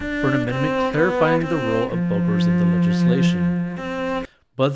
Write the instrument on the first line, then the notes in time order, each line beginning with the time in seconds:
cello
0.00 D4
0.50 C4
0.93 B3
1.42 C4
1.91 F3
3.77 C4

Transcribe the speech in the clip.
for an amendment clarifying the role of brokers in the legislation. But